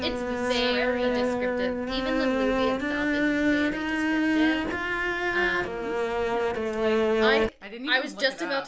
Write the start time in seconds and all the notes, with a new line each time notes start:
0.00 B3
1.87 C4
2.80 D4
3.72 D#4
4.71 F4
5.64 A#3
6.55 A3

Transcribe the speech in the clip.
it's very descriptive. descriptive. Even the movie itself is very descriptive. Um, Who's in it? It's like I I didn't even I was just about up.